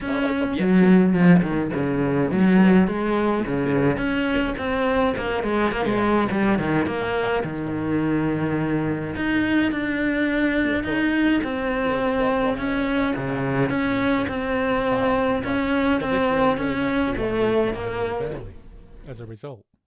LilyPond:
\new Staff \with { instrumentName = "cello" } { \time 4/4 \tempo 4 = 105 cis'4 fis4 f8 dis8 cis4 | fis4 gis4 cis4 cis'4 | c'4 ais8 gis8 ais16 gis8. g8 dis8 | ais4 dis2. |
dis'4 d'2 dis'4 | c'2 cis'4 cis4 | cis'4 c'2 cis'4 | c'4 cis'4 a4 ais4 | }